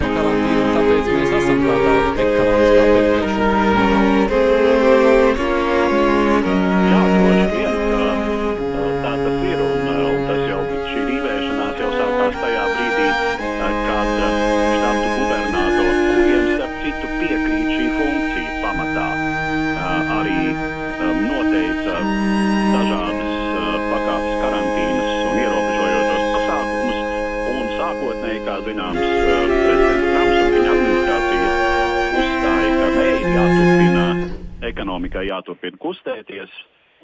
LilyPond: <<
  \new Staff \with { instrumentName = "violin" } { \time 4/4 \tempo 4 = 56 gis'4. ais'8 c''4 ais'4 | c''4 cis''4 dis''2 | f''2.~ f''8 g''8~ | g''8 gis''2. g''8~ |
g''1~ | g''8 ais''4 gis''2~ gis''8~ | gis''2. f''8 e''8 | f''8 g''2~ g''8 gis''4 | }
  \new Staff \with { instrumentName = "violin" } { \time 4/4 dis'4 f'8 g'8 gis'4 ais'4 | gis'8 g'8 f'4 ais'4 gis'4~ | gis'2.~ gis'8 ais'8~ | ais'8 c''2 ais'4.~ |
ais'1~ | ais'4. c''2~ c''8~ | c''2. gis'8 g'8 | gis'4 cis''4 c''2 | }
  \new Staff \with { instrumentName = "viola" } { \time 4/4 c'4 cis'4 dis'4. cis'8 | c'4 cis'2 c'4 | cis'1~ | cis'8 dis'2 f'4 dis'8~ |
dis'1~ | dis'1~ | dis'2. f'4~ | f'2 e'4 f'4 | }
  \new Staff \with { instrumentName = "cello" } { \time 4/4 gis4 cis4 gis4 g4 | a4 ais8 gis8 fis4 gis4 | cis2 cis'4 b8 ais8~ | ais8 gis2 d'4 dis'8~ |
dis'4. dis2 dis'8~ | dis'8 g4 gis2~ gis8~ | gis2. cis'4~ | cis'8 c'8 ais4 c'4 f4 | }
>>